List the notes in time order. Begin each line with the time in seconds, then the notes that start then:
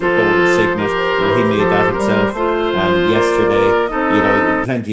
0.00 F3 F4 A4 C5
0.76 G4 A#4
1.18 E3
1.56 F3 A4
1.92 G3 A#4
2.33 A3 F4 C5
2.75 F3
3.11 A#3 D5
3.50 A#4
3.87 C4 D#4 A4 D#5